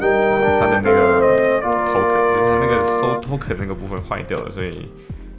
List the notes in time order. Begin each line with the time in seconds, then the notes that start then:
0.00 G3 D#4 A#4 G5
0.42 D4
0.82 A3 C4 C5 F5
1.21 D#5
1.61 A#3 F4 A#4 D5